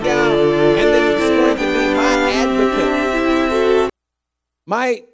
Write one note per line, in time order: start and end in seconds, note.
0.00 0.78 D3
0.00 1.17 F4
0.00 1.56 A4
0.00 1.57 D5
0.81 1.19 D4
1.17 1.56 C4
1.17 1.56 E4
1.56 2.34 B3
1.56 2.31 D4
1.56 3.49 G4
1.56 1.94 G5
1.94 2.33 F5
2.31 2.70 C4
2.31 3.90 C4
2.31 3.90 E5
2.70 3.09 D4
3.12 3.51 E4
3.49 3.90 F#4
3.49 3.88 A4